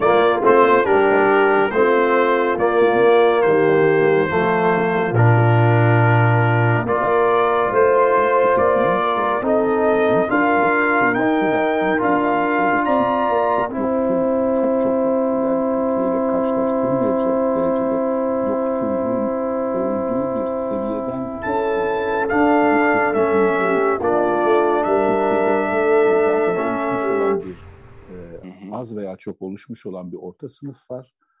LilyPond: <<
  \new Staff \with { instrumentName = "trumpet" } { \time 4/4 \tempo 4 = 70 d''8 c''8 ais'4 c''4 d''4 | c''2 ais'2 | d''4 c''4 d''4 dis''4 | f''4 g''4 f''4 ais''4 |
g''1~ | g''1~ | g''4 a''4 f''4 e''4 | d''4 e''2. | }
  \new Staff \with { instrumentName = "horn" } { \time 4/4 f'4 g'4 f'2 | g'4 f'2. | ais'4 c''4. ais'8 a'4 | ais'2. d''4 |
c''1~ | c''1~ | c''4 a'2~ a'8 g'8 | f'4 ais'4 a'4. g'8 | }
  \new Staff \with { instrumentName = "trombone" } { \time 4/4 ais8 c'8 d'4 c'4 ais4~ | ais4 a4 d'2 | f'2. dis'4 | f'4 dis'4 f'2 |
e'1~ | e'1~ | e'2 d'4 cis'4 | d'2. cis'4 | }
  \new Staff \with { instrumentName = "tuba" } { \time 4/4 ais8 a8 g4 a4 ais4 | dis4 f4 ais,2 | ais4 a4 ais4 c'4 | d'4 dis'4 d'4 c'8 ais8 |
c'1~ | c'1~ | c'4 cis'4 d'4 a4 | ais8 a8 g4 a2 | }
>>